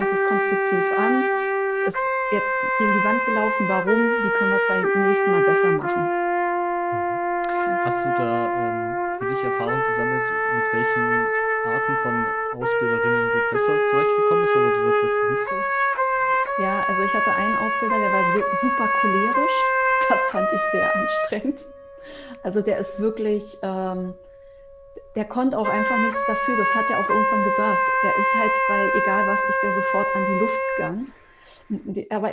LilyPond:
\new Staff \with { instrumentName = "trumpet" } { \time 4/4 \tempo 4 = 62 g'2 c''2 | ais'4 g'4 f'2~ | f'4. g'8 a'2~ | a'4 ais'4 gis'2 |
cis''8 c''8 cis''4. c''8 cis''4 | c''4 dis''4 cis''2~ | cis''2~ cis''8 c''8 cis''4 | c''1 | }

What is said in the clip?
uns das konstruktiv an. Ist jetzt gegen die Wand gelaufen, warum? Wie können wir es beim nächsten Mal besser machen? Mhm. Hast du da ähm, für dich Erfahrung gesammelt, mit welchen Arten von Ausbilderinnen du besser zurechtgekommen bist oder du sagst, das ist nicht so? Ja, also ich hatte einen Ausbilder, der war super cholerisch. Das fand ich sehr anstrengend. Also der ist wirklich, ähm, der konnte auch einfach nichts dafür. Das hat er auch irgendwann gesagt. Der ist halt bei egal was, ist der sofort an die Luft gegangen. Aber